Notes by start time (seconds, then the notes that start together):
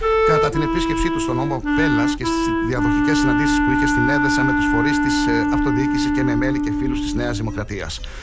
0.01 A4
0.51 E4
1.62 D4
2.20 E4
2.73 D4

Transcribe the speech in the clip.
κατά την επίσκεψή του στον νόμο Πέλλας και στις διαδοχικές συναντήσεις που είχε στην Έδεσα με τους φορείς της αυτοδιοίκησης και με μέλη και φίλους της Νέας Δημοκρατίας.